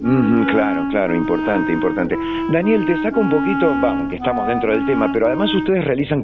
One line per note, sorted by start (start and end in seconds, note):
0.00 1.03 C#4
1.03 2.06 D#4
2.08 2.59 E4
2.59 3.09 D#4
3.09 4.13 C#4
4.17 4.66 B3
4.66 5.18 C#4
5.19 5.69 D#4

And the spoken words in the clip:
claro, claro, importante, importante. Daniel, te saco un poquito, vamos, que estamos dentro del tema, pero además ustedes realizan